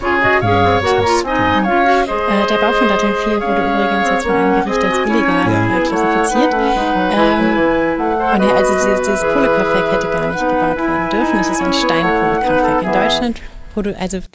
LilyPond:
<<
  \new Staff \with { instrumentName = "flute" } { \time 4/4 \tempo 4 = 145 cis''8 dis''8 f''4 fis''8 ais''8 gis''4 | f''4 dis''2.~ | dis''16 f''2 fis''4 gis''8.~ | gis''2~ gis''16 fis''4.~ fis''16~ |
fis''4~ fis''16 gis''2 fis''8.~ | fis''16 dis''4. e''2~ e''16~ | e''4 fis''4 gis''2~ | gis''4 fis''2 e''4 | }
  \new Staff \with { instrumentName = "oboe" } { \time 4/4 gis'4 cis''2 dis''4 | cis''4 c''2.~ | c''16 cis''2. dis''8.~ | dis''16 cis''4 gis'4 cis''4 b'8.~ |
b'2.~ b'8. c''16~ | c''16 b'2.~ b'8.~ | b'1 | cis''2 b'8 a'8 gis'4 | }
  \new Staff \with { instrumentName = "clarinet" } { \time 4/4 f'8 fis'8 gis'4 fis'8 f'8 dis'4 | f'8 fis'8 gis'2.~ | gis'2~ gis'16 cis'4 gis'8 fis'16~ | fis'16 e'8 dis'8 e'2 dis'8 cis'16~ |
cis'16 dis'4 e'2~ e'8 a'16~ | a'16 fis'2 gis'4.~ gis'16~ | gis'4 dis'4 e'2~ | e'2 dis'4 b4 | }
  \new Staff \with { instrumentName = "bassoon" } { \time 4/4 cis4 cis'8 c'8 ais4 c'4 | cis'4 gis2.~ | gis16 cis'4. c'8 ais4 c'8.~ | c'16 cis'4. b8 a4 b8 a16~ |
a16 gis8 fis8 e8 fis8 e4 a8.~ | a16 b4 b,4 e4.~ e16~ | e4 b4 e'4 dis'4 | cis'8 b8 a4 b4 e4 | }
>>